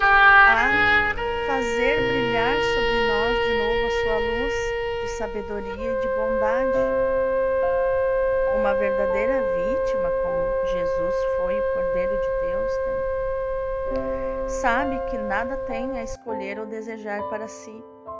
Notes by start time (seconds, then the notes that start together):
0.00 G4
0.56 G#4
1.16 A#4
5.76 C5